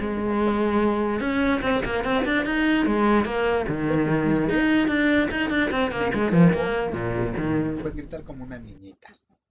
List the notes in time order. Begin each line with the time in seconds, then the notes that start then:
0.00 G#3
1.20 C#4
1.61 C4
1.84 A#3
2.04 C4
2.25 D4
2.45 D#4
2.85 G#3
3.24 A#3
3.68 D#3
4.49 D#4
4.87 D4
5.31 D#4
5.49 D4
5.71 C4
5.91 A#3
6.13 G#3
6.32 F3
6.53 A#3
6.93 A#2
7.37 D#3